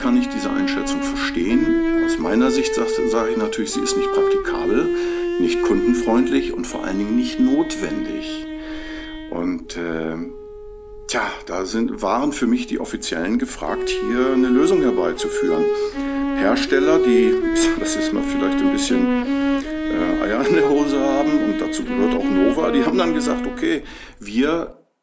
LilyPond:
\new Staff \with { instrumentName = "viola" } { \time 4/4 \tempo 4 = 81 cis'2 e'4 a'4~ | a'4 g'4 f'2~ | f'4 dis'2.~ | dis'4 gis'2.~ |
gis'2~ gis'8 fis'4.~ | fis'8 gis'4 cis'4 fis'4 e'8 | dis'8 cis'4 b8 cis'8 dis'4 gis'8 | dis'4. b8 cis'8 ais8 b4 | }